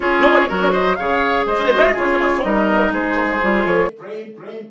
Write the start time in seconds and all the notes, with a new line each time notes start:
0.00 C#4 F4 G#4 C#5
0.47 F#3 F#4 A#4
0.72 C5 D#5
0.95 C#3 G#4 C#5 F5
1.46 G#3 C5 D#5
1.70 F#4
1.92 C#3 F4 G#4 C#5
2.41 G3 D#4 A#4 D#5
2.91 G#3 G#4 C5
3.42 G3 F4
3.65 F3 C#5